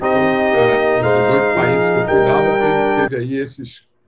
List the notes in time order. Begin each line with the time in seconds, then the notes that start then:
0.00 C4 D#4 G4 D#5
0.53 A#3
1.02 G#3 C5 F5
1.54 F3 G#4
2.06 G3 A#4 G5
2.59 D4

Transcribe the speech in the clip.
Então, é, nos 18 países que eu cuidava, teve, teve aí esses,